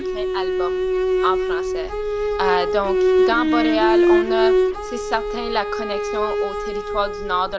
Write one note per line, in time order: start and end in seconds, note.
0.00 1.87 F#4
1.88 2.82 G#4
2.85 3.31 F#4
3.31 3.78 D#4
3.79 4.24 F4
4.24 4.71 F#4
4.74 7.55 G#4